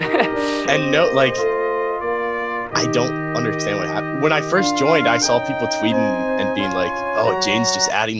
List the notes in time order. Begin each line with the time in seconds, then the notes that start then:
0.00 D#4 G4 A#4 D#5
0.33 D4
0.69 C4 C5
1.01 A#3
1.35 A3 F4
2.00 A#3 A#4 D5
2.70 D#3 G4 D#5
4.54 D4 F4 F5
5.22 C#4 D#4 G5
5.88 C4 C5 G#5
6.57 C#4 F4 C#5
7.24 F#3 F#4 A#5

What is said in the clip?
and no, like, I don't understand what happened. When I first joined, I saw people tweeting and being like, "Oh, Jaden's just adding